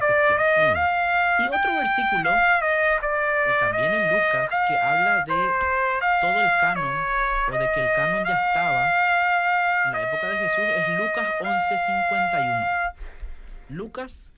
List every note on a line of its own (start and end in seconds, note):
0.00 0.38 D5
0.38 0.74 D#5
0.74 1.49 F5
1.51 2.24 G5
2.24 2.61 F5
2.61 2.98 D#5
3.01 3.72 D5
3.72 4.47 D#5
4.50 5.25 F5
5.28 6.01 C5
6.01 6.75 F5
6.75 7.50 C#5
7.52 8.24 D#5
8.24 9.93 F5
9.93 11.43 D#5
11.43 12.93 F5